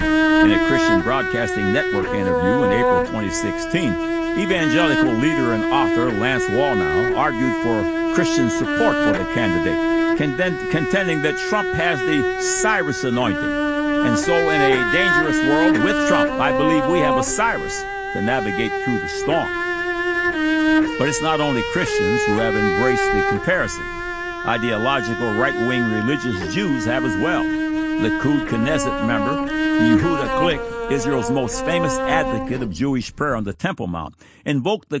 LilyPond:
\new Staff \with { instrumentName = "cello" } { \time 4/4 \tempo 4 = 59 dis'8 e'8 fis'4 b4 e'4~ | e'8 dis'8 e'4 fis'4 e'4~ | e'8 d'8 e'4 fis'2~ | fis'4 d'4 g'8 f'8 dis'8 d'8 |
c'4 g'2 f'4 | dis'8 ais'4 gis'8 g'4 f'4~ | f'2 dis'2 | cis'4 dis'8 cis'16 c'16 ais4 c'4 | }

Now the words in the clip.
In a Christian Broadcasting Network interview in April 2016, evangelical leader and author Lance Wallnau argued for Christian support for the candidate, contending that Trump has the Cyrus anointing. And so, in a dangerous world with Trump, I believe we have a Cyrus to navigate through the storm. But it's not only Christians who have embraced the comparison. Ideological right-wing religious Jews have as well. Likud Knesset member Yehuda Glick, Israel's most famous advocate of Jewish prayer on the Temple Mount, invoked the